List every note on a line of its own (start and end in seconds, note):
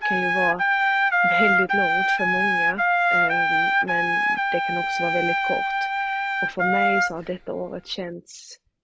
0.00 0.55 G#5
0.58 1.11 G5
1.11 1.65 F5
1.68 2.18 G5
2.18 2.73 G#5
2.77 3.29 F5
3.29 3.84 G5
3.87 4.36 G#5
4.36 6.54 G5
6.59 7.13 F5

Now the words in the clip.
kan ju vara väldigt långt för många, Ehm, men det kan också vara väldigt kort. Och för mig så har detta året känts